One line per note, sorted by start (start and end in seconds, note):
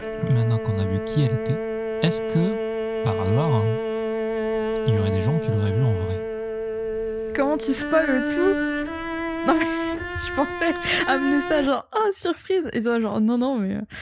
0.00 7.77 A3
7.77 8.86 D4
8.86 9.97 E4
9.97 11.64 F4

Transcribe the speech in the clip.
Maintenant qu'on a vu qui elle était, est-ce que par hasard, hein, il y aurait des gens qui l'auraient vue en vrai? Comment tu spoil tout? Non mais je pensais amener ça genre oh surprise et toi genre non non mais euh,